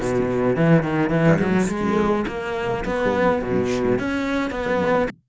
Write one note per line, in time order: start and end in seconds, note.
0.00 0.56 B2
0.56 0.83 E3
0.83 1.09 D#3
1.09 1.38 E3
1.39 1.68 F#3
1.68 2.25 G#3
2.27 2.84 A#3
2.84 3.42 B3
3.42 3.98 B2
3.98 4.50 C#4
4.50 5.07 B3